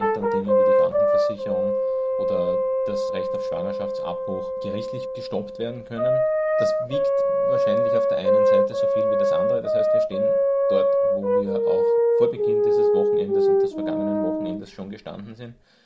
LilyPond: \new Staff \with { instrumentName = "horn" } { \time 4/4 \tempo 4 = 131 a'8 ais'8 c''4 d''4 c''4~ | c''1~ | c''1~ | c''4 dis''2 cis''4~ |
cis''2 c''4 cis''4~ | cis''4 dis''4 cis''2~ | cis''8 b'8 ais'2 gis'4~ | gis'4 g'4 dis'2 | }